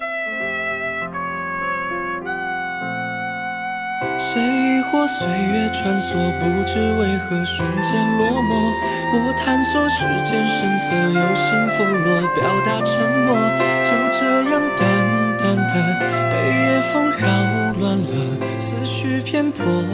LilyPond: \new Staff \with { instrumentName = "trumpet" } { \time 4/4 \tempo 4 = 108 e''2 cis''2 | fis''1~ | fis''1~ | fis''2 a''4 ais''4~ |
ais''4 a''4 g''2 | f''4 e''8 d''8 c''4 d''4 | e''2 d''2 | fis''4 e''2 fis''4 | }